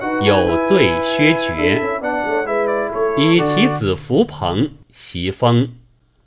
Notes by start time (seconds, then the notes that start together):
0.00 D#4 F#4 B4 F#5
0.25 G#5
0.47 E4
1.56 D4 A4 E5
1.81 C#4
2.00 B3 D4 D5 F#5
2.24 A3 C#5
2.45 G#3 E4 B4 E5
2.67 D5
2.89 A3 A4 C#5
3.35 D3 F#4 D5